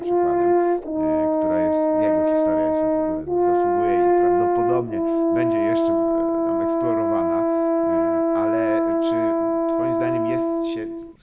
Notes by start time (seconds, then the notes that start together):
0.00 F4
0.85 D#4
3.26 F4
4.87 E4